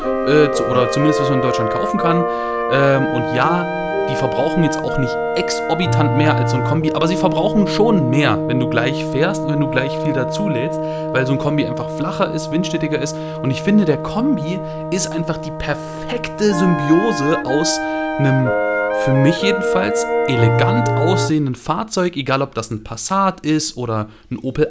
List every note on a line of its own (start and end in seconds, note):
0.00 0.51 C4
0.00 0.98 G4
0.00 1.96 C5
0.00 1.94 D#5
0.52 1.00 A#3
0.98 1.97 A3
0.98 2.90 F4
1.95 2.92 A#3
1.95 18.42 A#4
1.95 2.92 D5
2.90 3.40 D#3
2.90 5.81 D#4
2.90 4.85 G5
3.42 3.91 F3
3.91 4.37 G3
4.37 4.84 D#3
4.84 5.81 A#3
4.84 6.79 F5
5.83 6.80 A#2
5.83 6.80 D4
6.79 16.47 D#3
6.79 16.48 D#4
6.79 16.47 G5
16.47 17.44 D4
16.47 17.43 F4
16.47 17.44 G#5
17.43 20.33 D#4
17.43 18.41 D#4
17.43 18.44 G5
18.41 19.38 G#3
18.41 19.38 C5
18.41 18.90 F5
18.90 19.14 G5
19.14 19.38 G#5
19.38 20.36 A#3
19.38 20.83 A#4
19.38 21.30 F5
20.36 21.30 A#2
20.36 21.30 D4
20.83 21.30 G#4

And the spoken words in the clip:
äh, zu, oder zumindest was man in Deutschland kaufen kann. Ähm, und ja, die verbrauchen jetzt auch nicht exorbitant mehr als so ein Kombi, aber sie verbrauchen schon mehr, wenn du gleich fährst und wenn du gleich viel dazulädst, weil so ein Kombi einfach flacher ist, windstetiger ist. Und ich finde, der Kombi ist einfach die perfekte Symbiose aus einem für mich jedenfalls elegant aussehenden Fahrzeug, egal ob das ein Passat ist oder ein Opel